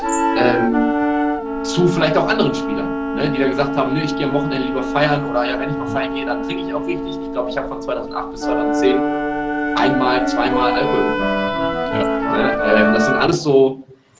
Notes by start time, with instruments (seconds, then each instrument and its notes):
0.00 bassoon C#4, clarinet E4, oboe A4, flute A5
0.35 flute G5
0.68 clarinet D4, bassoon D4, flute F#5
1.38 bassoon A3, clarinet C#4, flute E5
8.39 bassoon D3, clarinet D4, flute F#5
9.75 bassoon D4
10.11 bassoon C#4
10.47 bassoon B3, oboe B4
10.80 bassoon A3
11.17 bassoon G3, flute E5
11.51 bassoon E3, clarinet C#4
11.71 clarinet B3
11.87 bassoon A3, clarinet C#4
12.20 bassoon A2, oboe A4, flute D5
12.38 oboe G4
12.57 bassoon D3, clarinet A3, oboe F#4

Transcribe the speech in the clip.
Ähm, zu vielleicht auch anderen Spielern, ne, die dann gesagt haben, nö, ich gehe am Wochenende lieber feiern oder ja, wenn ich mal feiern gehe, dann trinke ich auch richtig. Ich glaube, ich habe von 2008 bis 2010 einmal, zweimal Alkohol getrunken. Ja. Ne, ähm, das sind alles so,